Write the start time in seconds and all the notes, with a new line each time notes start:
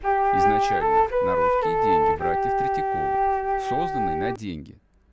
0.03 G4
0.80 A4
1.11 B4
1.62 A4
2.19 G4